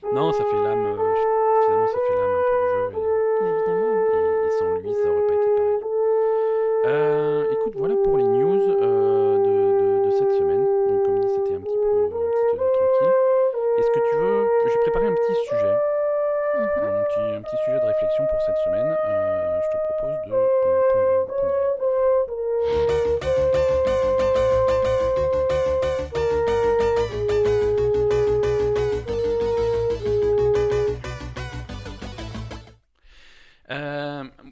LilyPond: \new Staff \with { instrumentName = "horn" } { \time 4/4 \tempo 4 = 62 gis'4 a'4 b'4 a'4~ | a'4 gis'4 a'2 | g'1 | gis'8 ais'8 c''4 ais'2 |
d''2 dis''2~ | dis''4 c''4 cis''8 c''8 ais'4 | c''2. ais'4 | gis'2 ais'4 gis'4 | }